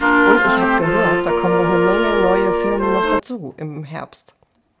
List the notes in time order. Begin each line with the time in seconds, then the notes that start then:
0.00 A#3 D4 F4 A#4
0.37 A3 C4 C5
0.59 G4
0.81 F3 F4 A4
1.24 A#3 A#4 D5
2.78 A3 C5
3.03 D#4